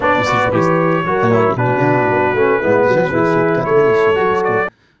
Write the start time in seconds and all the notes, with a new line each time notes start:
0.00 B3 D4 C#5 D5
0.26 F#4 B4
0.51 E3 G4 C#5
1.04 F#3 F#4 A#4
1.32 E4
1.55 B2 D4 F#4 B4
2.10 B3
2.33 A3 C#4
2.59 G#3 B3 E4
2.87 F#3 F#4
3.11 E3 E4 G#4
3.64 A3 A4 C#5
4.14 F#3 F#4
4.43 D5